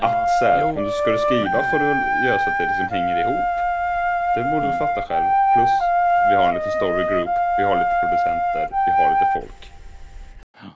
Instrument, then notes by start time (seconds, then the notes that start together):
flute
0.00 F5
0.76 D5
1.44 G5
2.89 F5
5.08 G5
5.80 F5
6.52 D#5
7.25 F5
8.71 G5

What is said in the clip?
Ja. Att så här, om du ska du skriva får du väl göra så att det liksom hänger ihop. Det borde du Mm. fatta själv. Plus vi har en liten story group, vi har lite producenter, vi har lite folk.